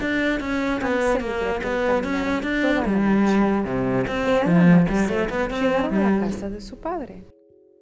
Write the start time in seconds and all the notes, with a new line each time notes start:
0.00 D4
0.40 C#4
0.81 B3
1.20 A#3
1.63 B3
2.03 C#4
2.42 D4
2.85 G3
3.64 C3
4.07 C4
4.45 F3
4.88 G3
5.08 A3
5.29 B3
5.50 C4
5.90 G3